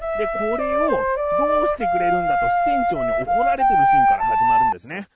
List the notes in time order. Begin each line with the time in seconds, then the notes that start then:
0.00 E5
0.58 D5
0.87 C5
1.16 D5
1.79 F5
2.94 E5
3.26 F5
3.58 G5
4.18 A5